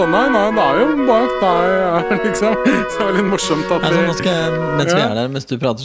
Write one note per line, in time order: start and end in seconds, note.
0.00 0.49 B3
0.00 0.45 D#4
0.00 0.46 F#4
0.00 0.71 B4
0.47 0.95 E3
0.47 0.95 E4
0.47 0.74 G#4
0.75 0.95 A#4
0.75 0.95 C#5
0.95 1.44 B3
0.95 1.42 F#4
0.95 1.92 B4
0.95 1.43 D#5
1.42 1.90 G#4
1.42 1.92 E5
1.48 1.71 A#3
1.71 1.95 G#3
1.92 2.44 A#3
1.92 2.89 F#4
1.92 2.41 C#5
1.92 2.17 F#5
2.17 2.41 E5
2.41 2.89 B3
2.41 3.38 B4
2.41 2.89 D#5
2.89 3.37 E3
2.89 3.40 G#4
2.89 4.34 C#5
3.38 4.37 F#3
3.38 4.83 F#4
3.38 4.34 A#4
4.37 4.83 B3
4.37 4.59 B4
4.37 4.83 D#5
4.59 4.83 A#4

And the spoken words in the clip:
Sånn nei, nei, det er jo bak deg, ja, liksom. Så det var litt morsomt at Altså, jeg, mens vi er der, mens du prater,